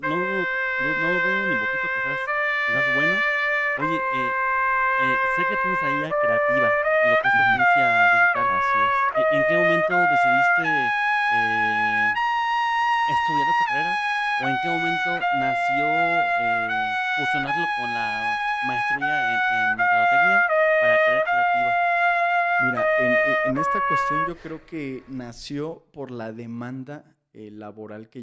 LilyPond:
\new Staff \with { instrumentName = "trumpet" } { \time 4/4 \tempo 4 = 79 c''2. d''4~ | d''4 c''2. | d''4 dis''8 g''8 f''4 cis''4 | dis''4 f''4 gis''2 |
ais''2 gis''4 fis''4 | f''2 fis''4 gis''4~ | gis''4 fis''4 f''4 dis''4 | f''2 dis''4 cis''4 | }